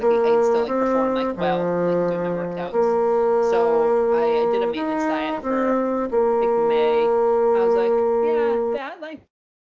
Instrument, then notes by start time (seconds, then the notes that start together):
bassoon
0.00 A#3
0.66 C4
1.36 F3
2.72 A#3
4.74 D#4
5.42 C4
6.10 A#3